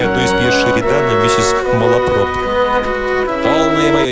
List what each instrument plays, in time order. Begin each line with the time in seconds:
0.00 bassoon F#3, cello C#4, flute A#4, oboe F#5
0.41 bassoon G#3, flute B4
0.80 bassoon A#3, cello F#4, flute C#5, oboe E5
1.62 bassoon B3, flute B4, oboe D#5
2.43 bassoon G#3, cello B3
2.84 cello F#4
3.26 bassoon C#3, cello E4, oboe E5
3.67 flute A#4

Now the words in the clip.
одной из пьес Шеридана, миссис Малапроп. «Полное мое